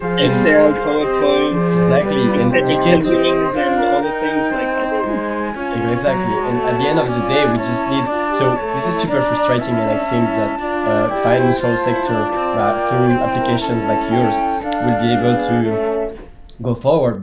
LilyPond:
<<
  \new Staff \with { instrumentName = "flute" } { \time 4/4 \tempo 4 = 119 f''2 dis''8 d''4.~ | d''4 c''4 dis''4 f''4 | g''2 gis''2 | ais''8. a''4~ a''16 gis''4 a''4~ |
a''2 ais''4 a''4~ | a''2 g''4 a''4~ | a''4 g''2 a''4 | g''4 f''2 e''4 | }
  \new Staff \with { instrumentName = "flute" } { \time 4/4 c''1 | b'4 g'4 c''4. ais'8~ | ais'4 c''2 cis''4~ | cis''2 d''4 cis''4 |
d''4 cis''4 d''4 e''4~ | e''4 d''4. c''4. | d''2 c''8 ais'8 a'4~ | a'2 gis'4 a'4 | }
  \new Staff \with { instrumentName = "horn" } { \time 4/4 gis'2 g'4 gis'4 | g'8 f'8 dis'4 g'4 f'4 | dis'2. f'4 | fis'2~ fis'16 f'8 e'4~ e'16 |
f'8 g'8 a'8 e'8 d'4 e'8 d'8 | e'4 f'4 g'4 f'4~ | f'2 e'2~ | e'4 d'4 b4 cis'4 | }
  \new Staff \with { instrumentName = "cello" } { \time 4/4 f8 g8 gis8 ais8 c'4 f4 | g4 c4 c'4 d'4 | dis'4 c'4 gis4 cis'4 | fis8 gis8 a8 b8 cis'8 d'8 cis'4 |
d'4 a4 d'4 cis'4~ | cis'4 d'4 e'4 f'8 e'8 | d'8 c'8 ais4 c'4 cis'4~ | cis'4 d'2 a4 | }
>>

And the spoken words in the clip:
and Excel, PowerPoint, exactly, Excel, and Excel wings and other things like that. Exactly, and at the end of the day, we just need. So this is super frustrating, and I think that uh, financial sector, but through applications like yours, will be able to go forward.